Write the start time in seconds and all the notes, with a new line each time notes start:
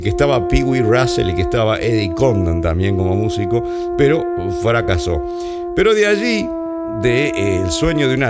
0.00 F4
1.68 E4
2.75 F4
6.02 E4